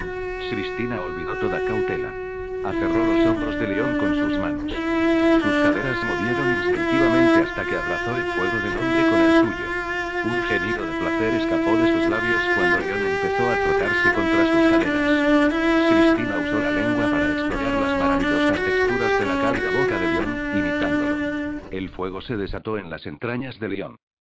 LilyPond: \new Staff \with { instrumentName = "cello" } { \time 4/4 \tempo 4 = 89 fis'1 | e'4 d'2 e'4 | d'8 f'4. e'4 f'4~ | f'4 e'4 f'2 |
e'2 f'4 g'4~ | g'8 f'8 e'4 d'4 e'4 | d'2 cis'4 d'8 fis'8 | g'8 cis'8 fis'8 e'8 d'2 | }